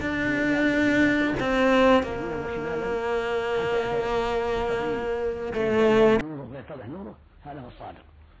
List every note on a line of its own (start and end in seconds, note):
0.00 1.33 D4
1.39 2.03 C4
2.03 5.53 A#3
5.53 6.20 A3